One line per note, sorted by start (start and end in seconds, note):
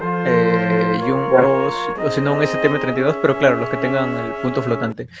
0.00 0.99 F3
0.00 1.96 F4
0.00 0.98 A4
0.00 0.98 C5
0.98 1.96 A#3
0.98 1.94 A#4
0.98 1.97 C#5
1.94 2.92 C4
1.94 2.94 D#4
1.94 4.90 G#4
1.94 2.94 D#5
2.92 4.88 C#4
2.92 4.91 C#4
2.92 4.91 E5